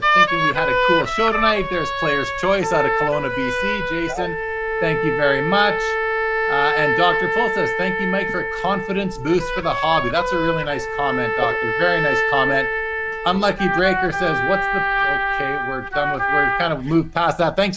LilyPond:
\new Staff \with { instrumentName = "oboe" } { \time 4/4 \tempo 4 = 115 d''8 cis''8 b'4 e''8 d''8 cis''4~ | cis''4 a'4 b'2 | a'1~ | a'1~ |
a'2 b'8 cis''4 b'8~ | b'8 a'2.~ a'8~ | a'2 g'8 fis'8 g'4~ | g'2~ g'8 fis'8 g'4 | }